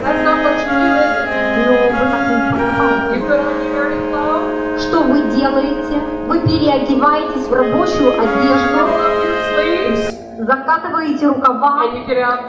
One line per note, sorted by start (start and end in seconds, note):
0.00 0.65 C4
0.00 0.63 D#4
0.00 2.56 G#4
0.00 0.66 D#5
0.64 1.27 C#4
0.64 1.26 C#4
0.64 1.27 F5
1.26 1.88 G#3
1.26 1.89 C4
1.26 1.90 D#5
1.88 3.14 C#4
1.88 2.54 C#4
1.88 2.54 F5
2.57 3.16 A#3
2.57 3.19 A#4
2.57 3.18 G5
3.16 8.21 G#3
3.16 7.57 D#4
3.16 8.23 C5
3.16 7.59 G#5
7.57 10.10 G#4
7.57 8.22 D#5
8.22 8.84 C#4
8.22 8.84 C#5
8.22 8.85 F5
8.84 10.10 G#3
8.84 10.10 C5
8.84 10.10 D#5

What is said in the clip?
That's not what you do, is it? Но вы так не You поступаете. put on your dirty clothes, Что вы делаете? Вы переодеваетесь в рабочую одежду, roll up your sleeves, закатываете рукава and you get out